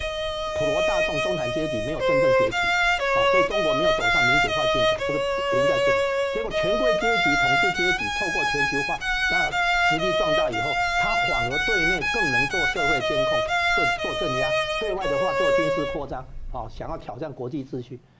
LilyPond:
\new Staff \with { instrumentName = "violin" } { \time 4/4 \tempo 4 = 120 dis''1 | c''4 f''4 cis''4 dis''4 | f''4 dis''4 cis''2~ | cis''4 dis''4 f''4. fis''8 |
gis''2 fis''4 f''4 | dis''4 f''2 fis''4 | gis''4 fis''8 f''8 dis''4 f''4 | dis''2 cis''2 | }